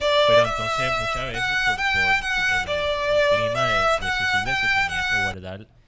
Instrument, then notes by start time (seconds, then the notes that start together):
violin
0.00 D5
0.44 E5
1.33 F#5
1.77 G5
2.21 F#5
2.67 D5
3.55 E5
4.01 F#5
4.45 G5
4.88 F#5